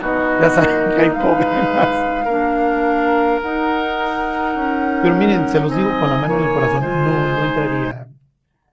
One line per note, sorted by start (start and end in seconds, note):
0.00 0.57 B3
0.00 2.26 D#4
0.00 1.14 F#4
0.00 1.12 D#5
0.58 1.15 A#3
1.12 2.25 G#3
1.12 3.39 F5
1.19 2.24 B4
2.24 3.38 A#3
2.24 3.42 D4
2.24 5.64 A#4
3.41 4.55 D#4
3.41 6.82 D#4
3.41 5.68 F#5
4.55 5.67 C#4
5.67 6.24 C4
5.67 6.27 D#5
5.67 7.92 G#5
6.26 6.79 A#3
6.26 6.80 C#5
6.79 7.92 G#3
6.79 7.37 F4
6.79 7.92 C5
7.37 7.92 D#4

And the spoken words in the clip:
ya saben que hay problemas. Pero miren, se los digo con la mano en el corazón, no, no entraría.